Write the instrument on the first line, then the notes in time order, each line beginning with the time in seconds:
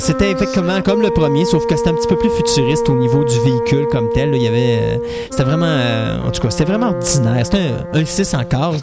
bassoon
0.00 C4
0.85 A#3
5.29 C4
6.19 F3